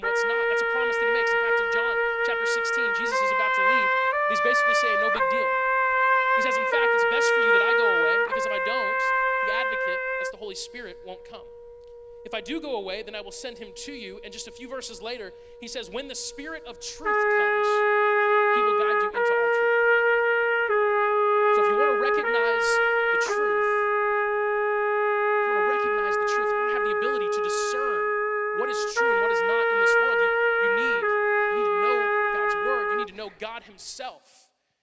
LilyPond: \new Staff \with { instrumentName = "trumpet" } { \time 4/4 \tempo 4 = 58 ais'2. c''4 | d''4 c''4. ais'4. | c''2 ais'2~ | ais'1~ |
ais'8 gis'2 ais'4. | gis'4. ais'4 gis'4.~ | gis'1 | ais'2 gis'2 | }